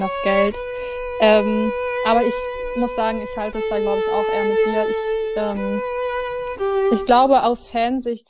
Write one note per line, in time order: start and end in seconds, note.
0.00 0.50 C#5
0.51 3.52 B4
3.52 5.54 A4
5.56 6.57 B4
6.57 7.07 G4